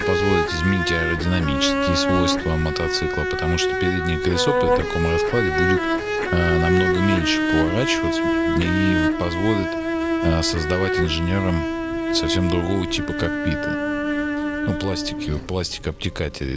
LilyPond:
\new Staff \with { instrumentName = "cello" } { \time 4/4 \tempo 4 = 125 gis'4 f'4. dis'8 cis'4~ | cis'4 fis'2.~ | fis'4 b4 gis'4 fis'4 | e'8 gis'8 fis'4. e'8 dis'4 |
e'2 dis'4 e'4~ | e'2 fis'4 e'4~ | e'2. d'4~ | d'1 | }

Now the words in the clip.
позволить изменить аэродинамические свойства мотоцикла, потому что переднее колесо при таком раскладе будет а, намного меньше поворачиваться и позволит а, создавать инженерам совсем другого типа кокпиты ну, пластики, пластик обтекателей,